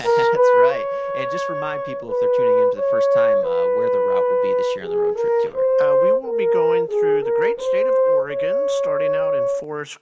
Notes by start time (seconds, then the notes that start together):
0.03 A#4
0.35 B4
0.69 C#5
2.08 B4
2.76 C#5
3.43 B4
4.82 G#4
5.15 A#4
5.53 C5
6.23 A#4
6.88 G#4
7.22 A#4
7.57 C5
8.27 C#5